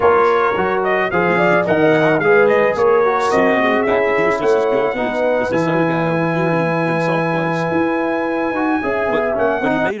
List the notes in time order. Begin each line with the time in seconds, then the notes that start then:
0.00 A#3 F4 A#4 C#5
0.56 F#3 F#4
0.83 D#5
1.11 F3 G#4 C5 F5
1.37 D5
1.65 D#3 A#4 D#5 F#5
2.18 G#3 G#4 F5
2.25 B4
2.48 D#5
2.75 A#3 A#4 C#5
3.05 F#4
3.30 C4 D#5
3.60 G#4
3.82 C#4 E4 E5
4.40 A3 C#5 F#5
4.93 B3 D#4 B4
5.50 E3 E4 G#5
7.71 E4
8.51 D#4 F#4
8.81 C#4 G#4 E5
9.07 B3
9.34 A#3 C#4 F#5
9.60 C4 D#4 D#5